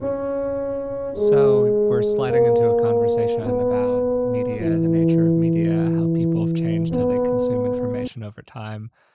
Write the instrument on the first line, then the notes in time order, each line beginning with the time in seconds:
tuba
0.00 C#4
1.15 G#3
2.28 A#3
3.45 B3
4.59 E3
6.91 B3